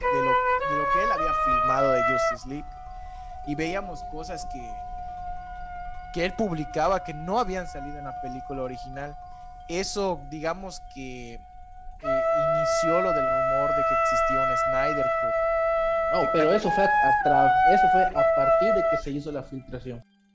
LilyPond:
\new Staff \with { instrumentName = "flute" } { \time 4/4 \tempo 4 = 101 b'4 cis''4 dis''4 e''4 | fis''1~ | fis''1~ | fis''1~ |
fis''1~ | fis''16 e''2.~ e''8.~ | e''1 | gis''4 fis''4. e''4. | }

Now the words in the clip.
lo, de lo que él había filmado de Justice League. Y veíamos cosas que, que él publicaba que no habían salido en la película original. Eso, digamos que eh, inició lo del rumor de que existía un Snyder Cut. No, pero eso fue, a, eso fue a partir de que se hizo la filtración.